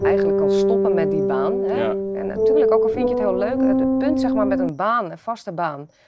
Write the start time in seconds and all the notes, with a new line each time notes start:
0.00 G3
2.35 A3
2.96 B3
3.56 C4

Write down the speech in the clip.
eigenlijk kan stoppen met die baan. Hè? Ja. En natuurlijk, ook al vind je het heel leuk, het, het punt zeg maar met een baan, een vaste baan,